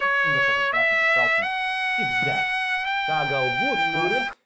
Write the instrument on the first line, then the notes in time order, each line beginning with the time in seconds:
trumpet
0.00 C#5
0.73 E5
1.42 F#5
2.85 G5